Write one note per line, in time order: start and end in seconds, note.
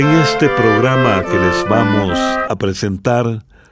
0.00 0.40 A3
0.00 0.41 A4
0.00 0.42 C5
0.00 0.84 F5
0.42 0.83 B3
0.42 1.24 G4
0.42 0.81 D5
0.81 1.26 C4
0.81 1.22 C5
0.81 1.22 E5
1.22 1.66 F3
1.22 1.67 F4
1.22 1.64 A4
1.22 2.05 D5
1.64 2.06 G3
1.64 2.05 D4
1.64 2.06 B4
2.05 2.46 C4
2.05 2.48 C4
2.05 2.48 G4
2.05 2.48 D#5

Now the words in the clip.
En este programa que les vamos a presentar,